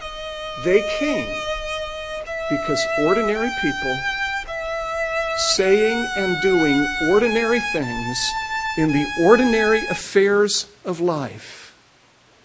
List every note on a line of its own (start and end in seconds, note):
0.00 2.22 D#5
2.26 3.34 E5
3.34 4.45 G5
4.47 5.57 E5
5.57 7.23 F#5
7.23 7.78 G#5
7.82 8.87 A5
8.87 9.98 G#5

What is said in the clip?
they came because ordinary people saying and doing ordinary things in the ordinary affairs of life